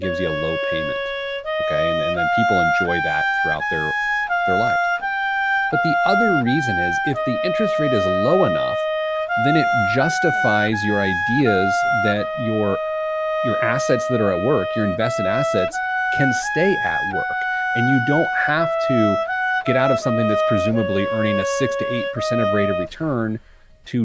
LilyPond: \new Staff \with { instrumentName = "clarinet" } { \time 4/4 \tempo 4 = 84 cis''2 dis''4 f''4 | g''4 gis''4 f''4 g''4 | f''4 g''4 dis''2~ | dis''4 f''4 fis''4 gis''4 |
f''4 dis''2.~ | dis''4 e''4 fis''4 gis''4 | fis''2 e''4 fis''8 e''8 | dis''4 cis''2 dis''4 | }